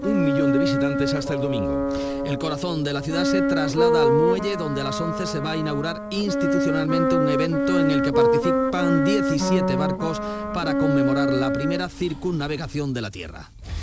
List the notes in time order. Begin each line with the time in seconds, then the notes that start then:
0.00 C#4
1.24 C#3
3.08 C#4
3.75 A#3
4.36 G#3
6.25 C#4
6.86 C4
7.49 C#4
8.12 A#3
8.41 C4
8.74 C#4
9.38 F#3
9.97 G#3
10.60 C#4